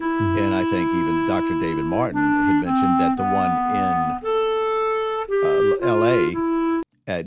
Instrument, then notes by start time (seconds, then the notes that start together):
clarinet
0.00 E4
2.11 D4
2.63 C4
3.15 B3
4.21 A4
5.27 G4
5.78 F4
6.32 E4